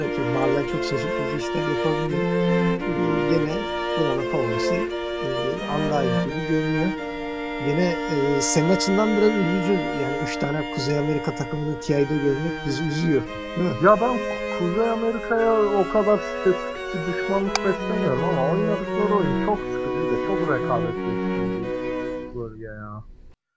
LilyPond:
<<
  \new Staff \with { instrumentName = "violin" } { \time 4/4 \tempo 4 = 86 ais'4 c''4 d''4 c''4 | ais'4 d''4 c''4 d''4 | dis''8 d''8 g''4 f''2~ | f''1~ |
f''4 g''2 dis''4~ | dis''2 e''2 | fis''4 e''8 dis''8 cis''2 | b'2 ais'4 b'4 | }
  \new Staff \with { instrumentName = "violin" } { \time 4/4 f'2 ais'4 a'4 | f'4 ais'4 c''4 ais'4~ | ais'1~ | ais'1~ |
ais'2. c''4~ | c''2 cis''2~ | cis''4 b'2 ais'4 | fis'1 | }
  \new Staff \with { instrumentName = "viola" } { \time 4/4 d'4 f'2~ f'8 c'8 | d'4 f'2. | ais4 dis'4 d'2~ | d'1~ |
d'4 dis'2. | gis'1 | fis'4 gis'2 fis'8 e'8 | dis'2 cis'4 dis'4 | }
  \new Staff \with { instrumentName = "cello" } { \time 4/4 ais4 a4 ais4 f4 | ais,4 ais4 a4 ais4 | g8 f8 dis4 ais2~ | ais1~ |
ais4 dis2 gis4~ | gis2 cis'4 b4 | ais4 gis8 fis8 e4 fis4 | b,4 dis8 e8 fis4 b,4 | }
>>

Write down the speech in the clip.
yapacak. Bazen çok şaşırtıcı işler yapabiliyor. E, gene buranın favorisi e, Undying gibi görünüyor. Gene e, senin açından biraz üzücü. Yani 3 tane Kuzey Amerika takımını TI'de görmek bizi üzüyor. Değil mi? Ya ben Kuzey Amerika'ya o kadar spesifik bir düşmanlık beslemiyorum ama oynadıkları oyun çok sıkıcı de çok rekabet yoksunu bir bölge ya.